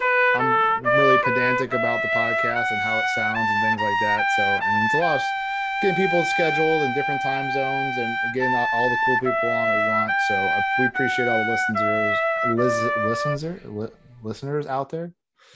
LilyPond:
\new Staff \with { instrumentName = "trumpet" } { \time 4/4 \tempo 4 = 143 b'4 a'4 d''4 b'4 | e''2 fis''2 | a''4 ais''4 g''4 a''4 | g''1~ |
g''1 | a''2 e''2 | g''2 fis''2 | e''2 d''2 | }